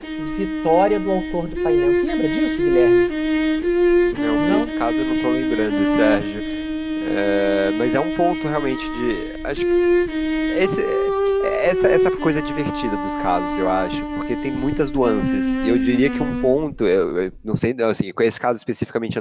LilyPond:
\new Staff \with { instrumentName = "viola" } { \time 4/4 \tempo 4 = 116 dis'2. f'4 | dis'4 f'4 dis'4 f'4 | d'4 dis'2 d'4 | dis'1~ |
dis'2~ dis'8 f'4 dis'8~ | dis'8 g'2 fis'4 d'8~ | d'1~ | d'4 c'2 b4 | }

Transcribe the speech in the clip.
vitória do autor do painel. Você lembra disso, Guilherme? Não, não? nesse caso eu não estou lembrando, Sérgio. É, mas é um ponto realmente de. Acho que esse, é, essa, essa coisa divertida dos casos, eu acho, porque tem muitas nuances. E eu diria que um ponto, eu, eu não sei, assim, esse caso especificamente eu